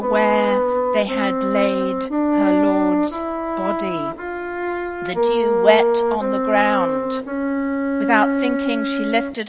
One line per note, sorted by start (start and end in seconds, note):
0.00 1.03 B3
1.07 2.09 C4
2.09 3.10 D4
3.10 4.14 E4
4.17 5.14 F4
5.14 6.18 A#3
6.19 7.22 C4
7.25 9.32 C#4